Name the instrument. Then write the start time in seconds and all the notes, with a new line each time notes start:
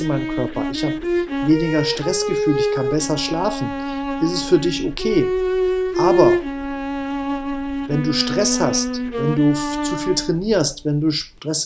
viola
0.00 D#4
0.54 C#4
0.74 D#4
1.02 F4
1.27 C#4
1.50 A#4
2.01 G#4
2.97 C#4
4.99 F#4
5.93 F4
6.42 C#4
7.90 B3
9.12 A#3
9.36 D4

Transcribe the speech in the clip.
in meinem Körper, ich habe weniger Stressgefühl, ich kann besser schlafen, ist es für dich okay. Aber wenn du Stress hast, wenn du zu viel trainierst, wenn du Stress